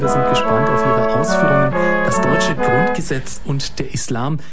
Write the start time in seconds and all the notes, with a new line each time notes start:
0.00 G#3 B3 E4 B4
0.42 A3 C#5
1.26 F#3 F#4 D5
1.69 F3 G#3 G#4 C#5
2.11 F#3 A3 A4
2.55 G#3 B3 G#4 B4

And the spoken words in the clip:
Wir sind gespannt auf Ihre Ausführungen. Das deutsche Grundgesetz und der Islam.